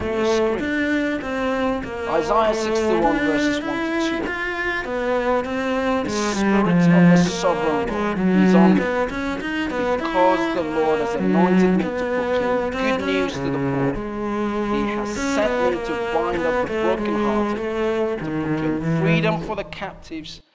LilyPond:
\new Staff \with { instrumentName = "cello" } { \time 4/4 \tempo 4 = 99 a4 d'4 c'4 ais4 | a4 d'4 e'4 f'4 | b4 c'4 gis8 g8 f4 | ais4 gis8 fis4 b8 cis'8 dis'8 |
b8 e'4 ais4 fis4 b8~ | b4 c'8 cis'8 cis4 gis4~ | gis4 cis'8 b8 ais4 b8 a8 | gis4 a4 dis4 e4 | }